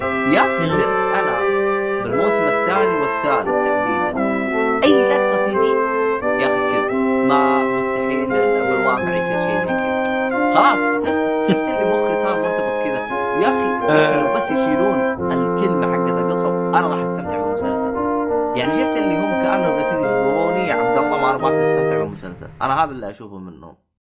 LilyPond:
<<
  \new Staff \with { instrumentName = "trumpet" } { \time 4/4 \tempo 4 = 87 e''4 d''2 e''4 | c''4 d''4 e''4 d''4 | c''4 d''4 e''2 | f''4 gis''4 g''4 f''4 |
g''2 gis''2 | g''2 f''2~ | f''2. g''4~ | g''4 f''2 dis''4 | }
  \new Staff \with { instrumentName = "horn" } { \time 4/4 c''2. b'4 | a'4 g'8 f'8 e'8 fis'8 g'4~ | g'8 a'8 g'2. | gis'8 ais'8 c''2~ c''8 ais'8~ |
ais'4 c''2 gis'4 | cis''4 c''4 a'2~ | a'4 ais'2. | c''2 ais'8 gis'8 g'4 | }
  \new Staff \with { instrumentName = "trombone" } { \time 4/4 g'4 a'4 g'4 e'4~ | e'4 d'4 g8 a8 b4 | c'4 d'4 c'2~ | c'4. d'8 dis'4 f'4 |
dis'2. f'4~ | f'4 e'4 c'2~ | c'4 d'8 dis'8 f'8 d'8 dis'4~ | dis'2 d'4 ais4 | }
  \new Staff \with { instrumentName = "tuba" } { \time 4/4 c'4 fis4 g4 gis4 | a4 b4 c'4 g4 | a4 b4 c'2 | gis8 g8 f4 c'4 d'4 |
dis'4 gis2 cis'8 c'8 | ais4 c'4 f2~ | f4 ais8 c'8 d'8 ais8 dis'8 d'8 | c'8 ais8 gis4 ais4 dis4 | }
>>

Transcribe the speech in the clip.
يا أخي. صرت أنا بالموسم الثاني والثالث تحديدا. أي لقطة تجي يا أخي كذا ما مستحيل بالواقع يصير شيء زي كذا خلاص صرت اللي مخي صار مرتبط كذا يا أخي يا أخي آه. لو بس يشيلون الكلمة حقت القصة أنا راح أستمتع بالمسلسل يعني شفت اللي هم كأنهم جالسين يجبروني يا عبد الله ما أنا باك تستمتع بالمسلسل أنا هذا اللي أشوفه منهم